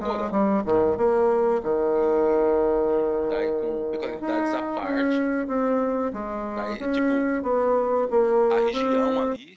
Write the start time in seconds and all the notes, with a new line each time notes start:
0.00 G#3
0.31 G3
0.65 D#3
0.97 A#3
1.63 D#3
4.20 D#4
4.82 C#4
5.47 C4
6.13 G#3
6.79 C#4
7.43 B3
8.10 A#3
8.72 C4